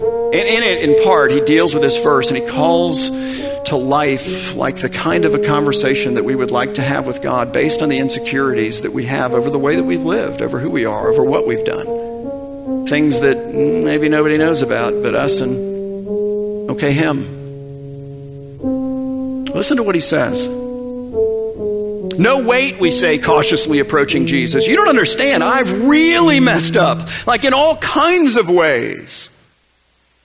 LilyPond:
\new Staff \with { instrumentName = "tuba" } { \time 4/4 \tempo 4 = 71 ais4 a4 ais4 c'4 | cis'4 fis4 gis2 | cis'4 ais4 gis4 ais8 c'8 | cis'4 a4 ais8 cis'8 c'8 ais8 |
a4 ais8 gis8 g4 gis4 | cis2 c'4 cis'4 | b4 a8 gis8 fis4 b8 a8 | gis8 e8 a4 b4 e4 | }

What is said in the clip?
And in it, in part, he deals with this verse and he calls to life like the kind of a conversation that we would like to have with God based on the insecurities that we have over the way that we've lived, over who we are, over what we've done. Things that maybe nobody knows about but us and, okay, Him. Listen to what He says. No, wait, we say, cautiously approaching Jesus. You don't understand. I've really messed up, like in all kinds of ways.